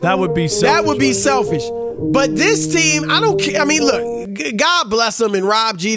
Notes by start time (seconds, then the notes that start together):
0.01 C4
0.26 A#3
0.50 G#3
0.98 G3
1.22 G#3
1.47 A#3
1.98 D#3
3.28 G3
3.78 A#3